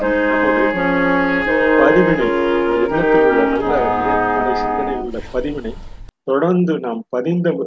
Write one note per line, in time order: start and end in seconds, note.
0.00 0.73 G#3
0.00 0.73 D#4
0.00 2.88 G#4
0.00 0.72 C5
0.72 1.45 F3
0.72 1.45 C#4
0.72 1.44 C#5
1.45 2.18 D#3
1.45 2.17 D#4
1.45 2.17 C5
2.17 2.89 C#3
2.17 2.90 F4
2.17 3.58 A#4
2.88 3.61 D#3
2.88 3.26 D#4
2.88 3.59 G4
3.26 3.62 C#4
3.58 5.07 G#2
3.58 5.03 D#4
3.58 5.03 G#4
3.64 5.09 B3